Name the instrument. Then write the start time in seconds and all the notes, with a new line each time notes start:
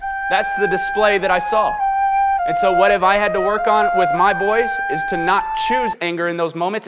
flute
0.00 G5
1.20 G#5
1.79 G5
2.38 F5
2.99 D#5
3.57 F5
4.16 G5
5.35 A5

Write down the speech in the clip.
That's the display that I saw. And so, what have I had to work on with my boys is to not choose anger in those moments.